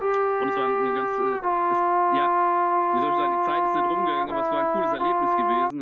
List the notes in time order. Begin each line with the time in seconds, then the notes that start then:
0.00 G4
1.42 F4
4.30 E4
4.99 F4